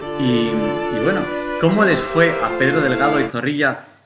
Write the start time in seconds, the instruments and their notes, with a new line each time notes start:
0.00 cello D3, viola F4, violin A4 D5
0.82 cello D4
1.24 violin B4
1.62 cello C4, viola G4, violin C5 E5
2.04 cello A#3
2.46 cello A3, viola F4, violin F5
2.89 viola E4